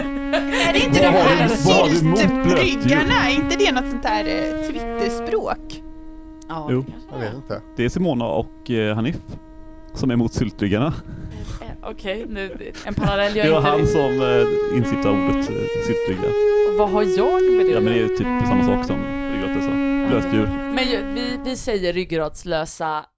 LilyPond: \new Staff \with { instrumentName = "viola" } { \time 4/4 \tempo 4 = 89 cis'2. c'4 | cis'2 dis'4 ais4 | dis'1~ | dis'1~ |
dis'1 | gis'2 cis'4 ais'4 | gis'4 fis'2 b4 | cis'1 | }